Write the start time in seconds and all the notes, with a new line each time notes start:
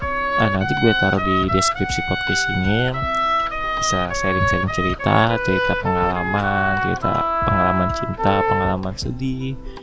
0.00 C#5
0.60 F#5
1.17 D#5
1.47 E5
1.75 F#5
2.92 E5
3.50 D#5
4.08 C#5
4.66 D#5
4.99 C#5
5.28 B4
5.84 A4
6.15 G#4
6.41 F#4
7.01 E4
8.17 A4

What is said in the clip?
uh, nanti gue taruh di deskripsi podcast ini bisa sharing-sharing cerita cerita pengalaman cerita pengalaman cinta pengalaman sedih